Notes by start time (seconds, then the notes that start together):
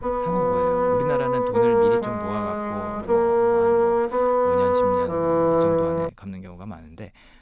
0.01 B3
1.53 A#3
2.00 G#3
3.07 A#3
4.10 B3
5.07 E3